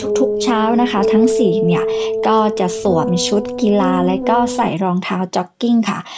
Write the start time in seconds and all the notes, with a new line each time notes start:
0.00 G#3
0.97 A3
2.86 B3
3.77 C4
4.21 B3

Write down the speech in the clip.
ทุกๆเช้านะคะ ทั้ง4เนี่ย ก็จะสวมชุดกีฬาและก็ใส่รองเท้าจ็อกกิ้งค่ะ